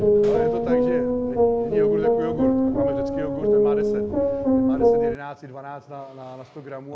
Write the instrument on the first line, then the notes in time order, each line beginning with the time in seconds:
tuba
0.00 G#3
0.33 A#3
0.66 B3
1.35 A#3
1.70 G#3
2.03 A#3
2.38 C4
2.74 C#4
3.41 G#3
4.13 C#4
4.44 C4
4.80 A#3